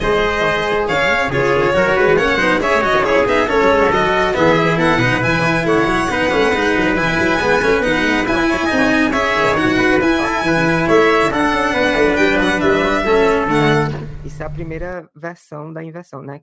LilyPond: <<
  \new Staff \with { instrumentName = "violin" } { \time 4/4 \tempo 4 = 138 dis''2 f''4 cis''4~ | cis''4 fis''4 e''8 dis''8 cis''8 e''8 | cis''4 dis''4 e''4 fis''4 | gis''4 fis''2. |
gis''2 fis''4 gis''4~ | gis''4 e''4 fis''4 gis''4~ | gis''4 e''4 fis''2 | g''8 fis''8 e''2 fis''4 | }
  \new Staff \with { instrumentName = "trumpet" } { \time 4/4 c''2 cis''4 gis'4 | ais'8 b'8 cis''8 c''8 cis''4 gis'4 | a'2 gis'4 a'8 b'8~ | b'4 cis''4 b'2~ |
b'2.~ b'8 cis''8 | dis''4 cis''4. b'4 a'8 | b'4 cis''4 a'4 b'4~ | b'2 a'2 | }
  \new Staff \with { instrumentName = "cello" } { \time 4/4 gis'2. f'4 | fis'4 cis'8 dis'8 gis'8 fis'8 e'8 dis'8 | cis'4 fis'4 b8 e'4 dis'8 | e'2 dis'8 cis'8 dis'4 |
e'4 b8 cis'8 dis'4 e'4 | dis'4 gis'4 fis'4 e'4~ | e'2 d'2~ | d'2 cis'4 a4 | }
  \new Staff \with { instrumentName = "tuba" } { \time 4/4 gis2 cis'4 cis4 | fis8 gis8 ais8 b8 cis'4. b8 | a8 gis8 fis4 e4 b8 b,8 | e4 a8 fis8 b8 a8 gis8 fis8 |
e8 fis8 gis8 a8 b4 e'4 | c'4 cis'4 dis'4 e'4 | e4 a4 d'8 cis'8 b8 a8 | g8 fis8 g4 a4 d4 | }
>>